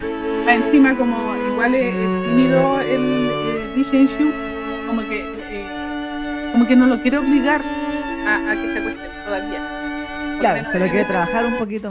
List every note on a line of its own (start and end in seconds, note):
0.00 0.88 A3
0.00 0.89 C#4
0.00 1.78 E4
0.00 0.90 A4
0.88 1.78 G#3
0.88 1.79 B3
0.88 1.79 B4
1.78 2.24 F#3
1.78 3.58 F#4
1.78 10.73 A4
1.78 2.67 C#5
2.25 2.70 E3
2.67 3.59 D3
2.67 3.56 D5
3.56 5.38 A3
3.56 5.37 C#4
3.56 5.35 E5
5.37 7.17 D4
5.37 7.18 D4
5.37 7.16 F#5
7.16 8.96 C#4
7.16 7.61 E4
7.16 8.49 A5
7.61 8.06 D4
8.07 8.97 E4
8.49 8.93 G5
8.95 10.75 D4
8.95 11.64 D4
8.95 10.74 F#5
10.73 11.64 B3
10.73 11.63 B4
10.73 11.64 G#5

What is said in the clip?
Va encima como igual es, es tímido el eh, Shen-Xiu, como que eh, como que no lo quiere obligar a, a que se acuesten todavía. Claro, se lo quiere ese- trabajar un poquito